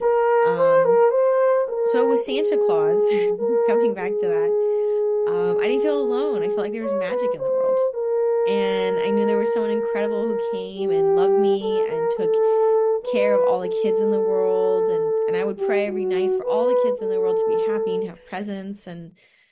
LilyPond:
\new Staff \with { instrumentName = "horn" } { \time 4/4 \tempo 4 = 106 ais'4 c''8 ais'8 c''4 ais'4 | gis'2 ais'4 gis'4~ | gis'1 | cis''8 b'8 c''4 ais'2~ |
ais'2. g'4~ | g'8 a'8 ais'8 a'4. b'4 | a'2.~ a'8 g'8 | fis'4 b'4 a'2 | }